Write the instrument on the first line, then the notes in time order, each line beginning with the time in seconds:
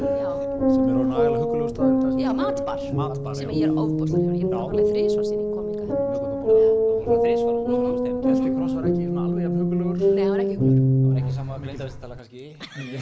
tuba
0.00 C#4
0.59 C4
1.14 A#3
1.79 C4
2.38 C#4
2.92 C#3
3.51 D#3
4.11 F3
4.41 F#3
4.71 G#3
5.89 C#4
6.44 A3
7.06 A#3
7.65 B3
8.22 C4
8.83 F3
9.99 G3
10.59 C3